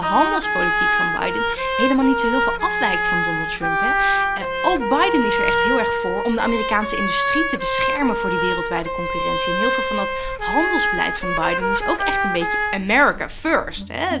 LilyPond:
\new Staff \with { instrumentName = "oboe" } { \time 4/4 \tempo 4 = 150 dis'4 gis'2 ais'4 | c''4 ais'4. gis'4.~ | gis'4 g'2 c''4 | ais'1 |
c''4 cis''2 c''4 | ais'2 c''2~ | c''2 gis'2 | cis''8 c''8 ais'8 gis'8 g'4 gis'4 | }